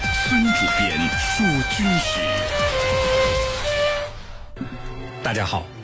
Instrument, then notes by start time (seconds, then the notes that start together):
violin
0.00 G5
0.44 F5
0.89 G5
1.83 F5
2.03 D#5
2.50 D5
2.70 C5
3.63 D5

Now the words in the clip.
孙主编说军事。大家好。